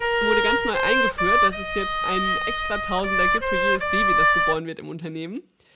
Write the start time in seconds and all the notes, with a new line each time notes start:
0.00 A#4
0.73 C5
1.17 D5
1.51 D#5
3.02 D5
3.40 C5
3.79 D5